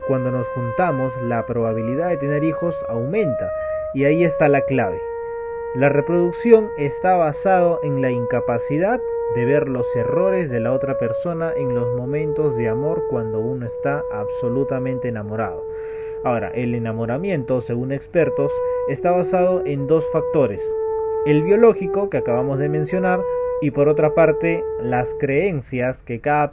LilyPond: \new Staff \with { instrumentName = "horn" } { \time 4/4 \tempo 4 = 76 c''2 cis''2 | dis''4 cis''4 ais'2~ | ais'4~ ais'16 b'2 ais'8.~ | ais'16 b'4 cis''4 b'4 a'8.~ |
a'4~ a'16 b'2 a'8.~ | a'2. b'4 | fis'4 b'4 a'4. g'8 | a'8 fis'8 b'4 a'2 | }